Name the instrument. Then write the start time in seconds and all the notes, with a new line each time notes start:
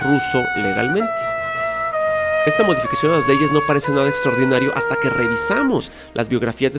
trumpet
0.00 F#5
0.99 E5
1.92 D#5
2.84 C#5
3.83 B4
4.76 A#4